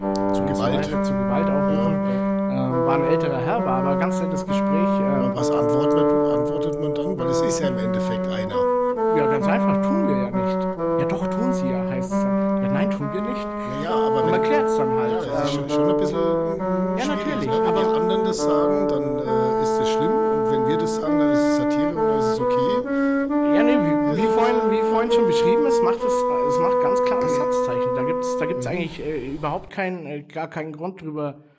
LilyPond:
\new Staff \with { instrumentName = "bassoon" } { \time 4/4 \tempo 4 = 67 g,4 g2 e4 | fis4 g4 d2 | e8 fis4 b8 a8 g4 fis8 | e8 fis4 g4 gis4 a8~ |
a4 cis8 d8 e8 fis8 gis8 a8~ | a8 d4 a2 d'8~ | d'8 a8 b8 cis'8 d'4 a4 | ais4 b2. | }